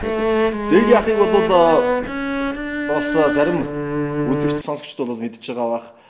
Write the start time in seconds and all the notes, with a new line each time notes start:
0.01 A3
0.52 G#3
1.04 A3
1.51 B3
2.07 C#4
2.55 D4
3.61 D3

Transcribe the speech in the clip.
Тэгээд Дэгийн ахыг бол бас зарим үзэгч сонсогчд бол мэдж байгаа бах.